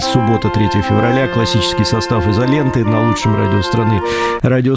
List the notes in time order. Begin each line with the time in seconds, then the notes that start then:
0.00 C4 E4 C5 G5
0.41 F4 A5
0.79 C4 E4 G5
1.20 F3 F4 A5
2.04 F4
2.40 D#4
2.81 D4 D5 A#5
3.20 E4 G4 C5
3.60 F4 A5
3.99 A#3 D5 A#5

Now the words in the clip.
суббота, 3 февраля. Классический состав изоленты на лучшем радио страны. Радио